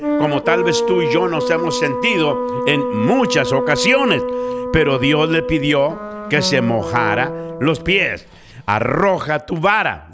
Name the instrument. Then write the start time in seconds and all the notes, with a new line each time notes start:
bassoon
0.00 D4
0.43 A#3
1.31 B3
5.88 G#3
6.33 F#3
6.76 E3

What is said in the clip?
como tal vez tú y yo nos hemos sentido en muchas ocasiones, pero Dios le pidió que se mojara los pies. Arroja tu vara.